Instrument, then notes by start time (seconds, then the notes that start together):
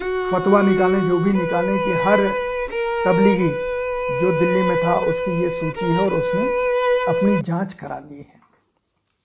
violin
0.00 F#4
1.34 B4
2.70 A#4
3.38 B4
5.74 A#4
6.08 B4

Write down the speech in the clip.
फतवा निकालें, जो भी निकालें कि हर तबलीगी जो दिल्ली में था, उसकी ये सूची है और उसने अपनी जाँच करा ली है।